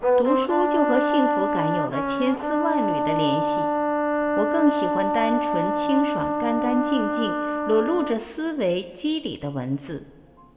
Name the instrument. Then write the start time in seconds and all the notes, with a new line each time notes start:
trombone
0.02 B3
0.24 C4
0.47 D4
1.91 C#4
2.40 D4